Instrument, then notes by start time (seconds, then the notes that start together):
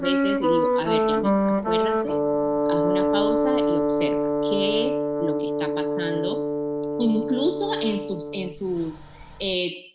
bassoon
0.00 C#4
0.40 B3
0.85 A3
1.22 G3
1.63 A3
2.06 D3